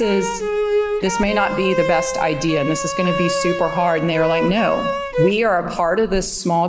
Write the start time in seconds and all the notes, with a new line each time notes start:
0.00 A#4
0.40 G#4
1.04 A#4
1.26 C5
2.47 C#5
4.11 B4
4.56 C#5
5.13 B4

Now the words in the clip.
is this may not be the best idea and this is going to be super hard. And they were like, no, we are a part of this small